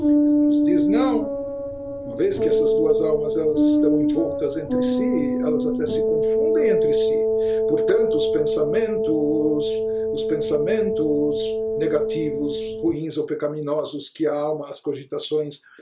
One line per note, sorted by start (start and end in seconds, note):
0.00 1.18 D4
1.18 2.35 C#4
2.36 3.53 A3
3.53 4.12 D4
4.12 4.68 C#4
4.68 5.86 B3
5.88 12.94 A3